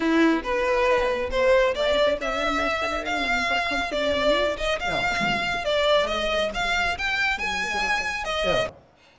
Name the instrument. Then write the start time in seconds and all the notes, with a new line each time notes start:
violin
0.00 E4
0.43 B4
1.30 C5
1.74 D5
2.21 E5
3.04 F5
3.91 D5
4.57 D#5
4.79 F5
5.65 D5
6.07 D#5
6.54 F5
6.98 G5
7.38 G#5
8.24 D#5